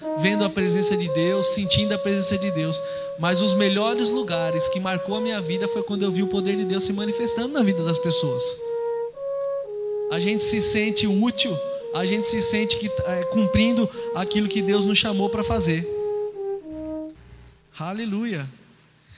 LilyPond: \new Staff \with { instrumentName = "horn" } { \time 4/4 \tempo 4 = 112 dis'4 gis'4 c''4 cis''4~ | cis''2 c''4 gis'4 | c''4 cis''8 b'8 ais'4 fis'4~ | fis'4 ais'4 b'2 |
ais'4 cis''4 gis'2~ | gis'4 cis''4 ais'2 | c''2 ais'8 gis'8 g'4 | ais'4. gis'4 g'8 dis'4 | }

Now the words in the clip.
vendo a presença de Deus, sentindo a presença de Deus. Mas os melhores lugares que marcou a minha vida foi quando eu vi o poder de Deus se manifestando na vida das pessoas a gente se sente útil, a gente se sente que, é, cumprindo aquilo que Deus nos chamou para fazer. Aleluia.